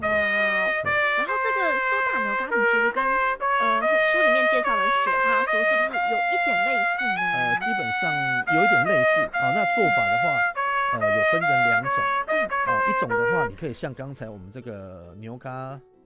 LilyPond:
\new Staff \with { instrumentName = "trumpet" } { \time 4/4 \tempo 4 = 142 dis''2 d''4 c''4~ | c''2 ais'4 c''4 | cis''4 dis''2 cis''4 | c''4 dis''4 f''2~ |
f''8 fis''8 gis''4 fis''2 | f''4 dis''4 f''2~ | f''4 cis''4 dis''4 f''4 | cis''4 dis''8 cis''8 c''4 ais'4 | }